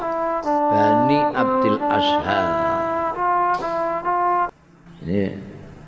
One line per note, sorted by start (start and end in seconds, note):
0.00 0.44 E4
0.44 1.33 D4
1.35 1.79 C4
1.79 2.23 D4
2.24 3.14 E4
3.14 3.59 F4
3.60 4.04 E4
4.04 4.49 F4